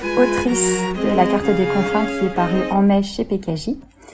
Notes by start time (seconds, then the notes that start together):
0.00 G#3 F4 B4 G#5
0.47 F#3 F#4 A#4 A#5
0.94 G#3 C4 G#4 D#5
1.40 C#3 C#4 F5
1.88 C#4
2.35 C4 D#4 D#5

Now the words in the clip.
autrice de La carte des confins qui est parue en mai chez PKJ.